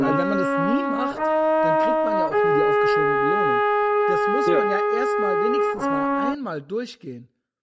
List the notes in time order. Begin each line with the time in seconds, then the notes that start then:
0.00 C#4
1.16 D#4
2.31 G#4
5.79 C#4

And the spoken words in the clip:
Weil wenn man das nie macht, dann kriegt man ja auch nie die aufgeschobene Belohnung. Das muss ja. man ja erstmal wenigstens mal einmal durchgehen.